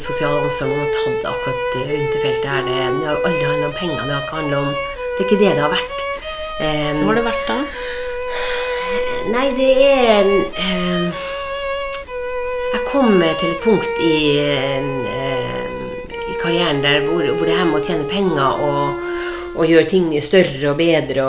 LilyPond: \new Staff \with { instrumentName = "violin" } { \time 4/4 \tempo 4 = 97 b'4 a'4 b'4 a'4 | fis'4 b'4 dis''4 cis''4 | b'4. cis''8 dis''4 cis''4~ | cis''8 b'2.~ b'8 |
cis''4 dis''4 cis''4. b'8~ | b'4 cis''4 ais'4 b'4~ | b'2 ais'4 gis'4~ | gis'4. fis'8 f'2 | }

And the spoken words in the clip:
sosiale ansvaret man har tatt akkurat rundt det feltet her. Det, det har aldri handla om penger. Det har ikke handlet om Det er ikke det det har vært. Eh, Hva har det vært da? Nei, det er eh, Jeg kom til et punkt i, eh, i karrieren der hvor, hvor det her med å tjene penger og, og gjøre ting større og bedre